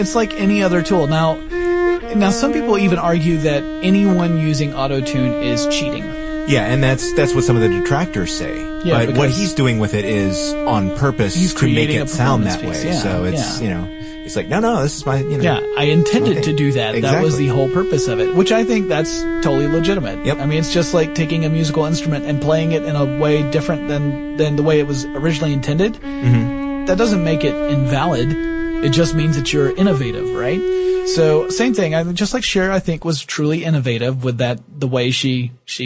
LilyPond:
\new Staff \with { instrumentName = "viola" } { \time 4/4 \tempo 4 = 60 dis'4. f'8 ais4 dis'4~ | dis'4 d'4 dis'4 f'4 | dis'2 d'4 dis'4~ | dis'2. gis'4~ |
gis'4 fis'2 e'4 | d'1~ | d'2 cis'4 d'4 | e'4. fis'16 g'16 fis'2 | }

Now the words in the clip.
it's like any other tool. Now, now some people even argue that anyone using autotune is cheating. Yeah, and that's that's what some of the detractors say. Yeah, but what he's doing with it is on purpose He's to make it sound that way. piece, yeah, so it's yeah. you know, it's like no, no, this is my you know. Yeah, I intended to do that. That was the whole purpose of it, which I think that's totally legitimate. Yep. I mean, it's just like taking a musical instrument and playing it in a way different than than the way it was originally intended. Mm-hmm. That doesn't make it invalid. It just means that you're innovative, right? So same thing. I just like Cher, I think was truly innovative with that the way she she